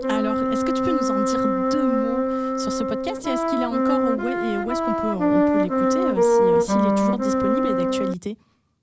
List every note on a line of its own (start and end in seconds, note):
0.00 3.20 C4
3.24 3.70 E4
3.70 4.17 C4
4.17 4.66 F4
4.67 5.16 E4
5.18 5.67 D4
5.68 6.15 C4
6.15 6.64 A#3
6.67 7.16 G3
7.17 8.14 C4